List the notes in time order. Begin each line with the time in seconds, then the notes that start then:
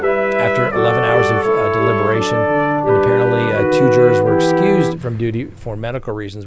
0.00 G3 E4 B4 E5
0.71 F#3 F#4 A4 D5
1.10 G3
1.42 A3 E4 C#5
1.77 G3
2.12 F#3 D4 D5
2.47 D3
2.83 G3 G4 B4
3.52 D#3 B3 F#4
4.24 E3 E4 G4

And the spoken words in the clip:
after 11 hours of uh, deliberation, and apparently uh, two jurors were excused from duty for medical reasons.